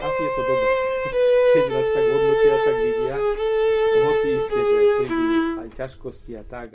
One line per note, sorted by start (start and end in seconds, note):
0.00 1.12 C5
1.12 1.69 B4
1.69 3.10 A4
3.10 3.37 G#4
3.37 4.49 A4
4.49 5.06 G#4
5.09 5.65 E4